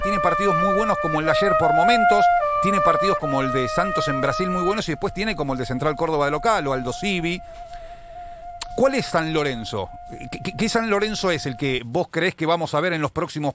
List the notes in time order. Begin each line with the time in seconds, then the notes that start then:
0.00 D5
1.22 D#5
1.61 F5
2.40 D5
3.20 D#5
4.79 F5